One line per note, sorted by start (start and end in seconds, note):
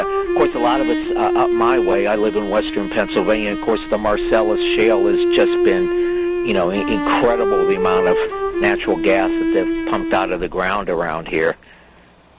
0.00 0.26 G4
0.26 0.52 F4
0.53 1.04 D#4
1.04 2.07 F4
2.11 4.13 D#4
4.13 6.72 F4
6.74 7.26 D4
7.27 7.75 G4
7.75 8.27 A4
8.30 8.53 G4
8.53 8.79 F4
8.84 10.39 E4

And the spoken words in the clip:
of course, a lot of it's uh, up my way. I live in western Pennsylvania. Of course, the Marcellus Shale has just been, you know, incredible. The amount of natural gas that they've pumped out of the ground around here.